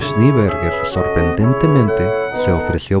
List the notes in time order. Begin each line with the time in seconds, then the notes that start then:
0.00 C#3 E4 G#4 C#5
0.46 C#4 G#4 C#5 E5
0.69 B4
0.91 F#4 A4 D#5
1.16 C4
1.39 C#4 E4 G#4 C#5
1.63 B3
1.84 A3 C#5 F#5
2.31 B3 D#4 B4
2.56 A4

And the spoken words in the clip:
Schneeberger sorprendentemente se ofreció